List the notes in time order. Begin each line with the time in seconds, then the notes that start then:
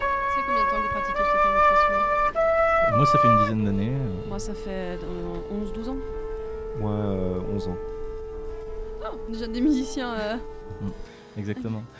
0.00 C#5
1.14 D5
2.34 E5
2.91 D5
3.49 A4